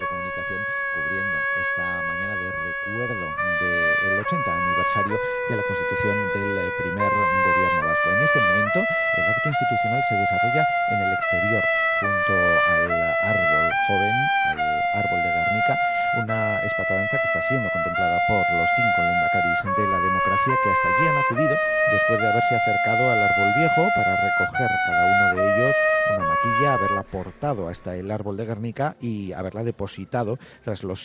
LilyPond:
\new Staff \with { instrumentName = "trumpet" } { \time 4/4 \tempo 4 = 71 cis''1 | d''4 cis''4 b'2~ | b'16 c''4 d''4 e''4 f''8.~ | f''4~ f''16 e''4 d''4 e''8.~ |
e''16 g''4 f''2 e''8.~ | e''4~ e''16 f''2 cis''8.~ | cis''16 c''4 dis''4 f''4.~ f''16~ | f''4 fis''8 f''8 dis''4 cis''4 | }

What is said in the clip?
de comunicación cubriendo esta mañana de recuerdo del 80 aniversario de la constitución del eh, primer gobierno vasco. En este momento, el acto institucional se desarrolla en el exterior, junto al árbol joven, al árbol de Guernica, una espatadanza que está siendo contemplada por los cinco lendacaris de la democracia que hasta allí han acudido después de haberse acercado al árbol viejo para recoger cada uno de ellos una maquilla, haberla portado hasta el árbol de Guernica y haberla depositado tras los